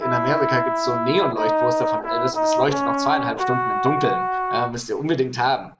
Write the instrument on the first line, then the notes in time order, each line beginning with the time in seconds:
trombone
0.00 E4
1.35 D#4
2.03 E4
2.34 D#4
2.70 C#4
3.39 F#4